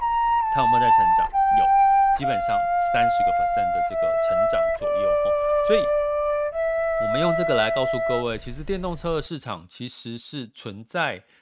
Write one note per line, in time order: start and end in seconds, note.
0.00 0.41 A#5
0.41 1.28 A5
1.32 2.19 G5
2.21 3.90 F5
3.90 4.77 E5
4.79 6.51 D5
6.51 8.25 E5